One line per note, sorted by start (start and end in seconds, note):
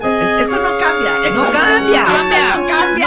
0.00 0.50 C4
0.00 1.57 G#4
0.00 0.48 D#5
0.00 0.48 G#5
0.48 1.33 C#4
0.48 2.75 C#5
0.48 1.57 F5
1.33 1.57 B3
1.57 1.66 A#3
1.57 2.05 C#4
1.57 2.03 F#5
1.66 1.78 A3
1.79 2.03 G#3
2.03 2.52 F#3
2.03 2.51 F#4
2.03 2.51 A5
2.51 2.98 C#4
2.51 2.98 F4
2.51 2.98 G#5
2.77 2.98 B4